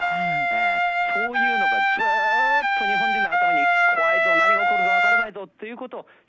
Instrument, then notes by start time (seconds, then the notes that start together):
trumpet
0.00 F5
1.32 G5
1.98 A5
2.62 G5
3.31 F5
3.96 E5
4.58 F5